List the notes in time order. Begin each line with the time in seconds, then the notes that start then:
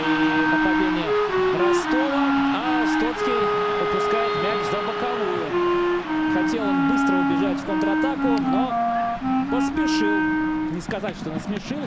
0.00 D#4
1.03 G#4
1.28 F#4
1.55 F4
1.82 D#4
2.06 C#4
2.59 D#4
3.15 G#4
5.49 F4
6.04 D#4
6.57 C#4
7.65 D#4
8.14 C#4
8.40 C4
8.66 A#3
9.19 C4
9.44 C#4
9.72 D#4